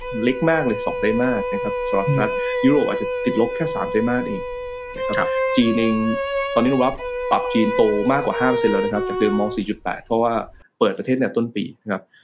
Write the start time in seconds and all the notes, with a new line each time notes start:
0.00 B4
4.96 C5
5.61 C#5
6.98 B4
8.29 A#4
8.94 F#4